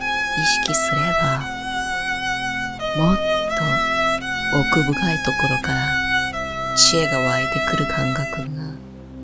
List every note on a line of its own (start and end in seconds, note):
0.00 0.67 G#5
0.67 1.37 E5
1.40 2.79 F#5
2.79 3.49 D#5
3.49 4.20 E5
4.21 4.91 F#5
4.92 5.62 G#5
5.63 6.32 F#5
6.32 8.44 E5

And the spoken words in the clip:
意識すればもっと奥深いところから知恵が湧いてくる感覚が